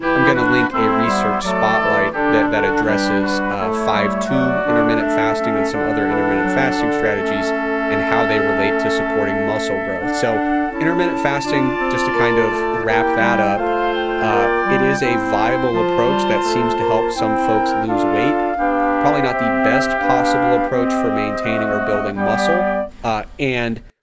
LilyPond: <<
  \new Staff \with { instrumentName = "flute" } { \time 4/4 \tempo 4 = 84 b'4 c''4 d''4 a'4 | b'4 cis''4 d''4 e''4 | fis''2 e''2~ | e''2 fis''4 a''4~ |
a''2 g''4 f''8 g''8~ | g''2 a''2 | g''4 f''2 e''4 | f''4 dis''2 d''4 | }
  \new Staff \with { instrumentName = "oboe" } { \time 4/4 g'8 fis'8 e'4 a'4 g'8 fis'8 | g'8 fis'8 e'4 fis'4 a'4~ | a'1~ | a'1 |
d''2 g'4 c''4 | d''4 c''2.~ | c''8 ais'8 a'4 g'2~ | g'2 fis'4 g'4 | }
  \new Staff \with { instrumentName = "clarinet" } { \time 4/4 e'8 d'8 c'8 b8 a4 d'4~ | d'4 a4. d'4 cis'8 | d'2 cis'2~ | cis'2 d'4 e'4 |
f'2 e'4 f'4~ | f'4 e'4 f'2 | e'4 f'4 d'4 c'4 | d'4 c'4 a4 b4 | }
  \new Staff \with { instrumentName = "bassoon" } { \time 4/4 e4 a8 g8 fis8 e8 d4 | g4 a8 g8 fis8 d8 a4 | d8 e8 fis8 d8 a2~ | a2 d'4 cis'4 |
d'8 c'8 ais8 a8 ais8 g8 a4 | ais8 g8 c'4 f8 g8 a8 ais8 | c'4 d'4 b4 c'4 | b4 c'2 g4 | }
>>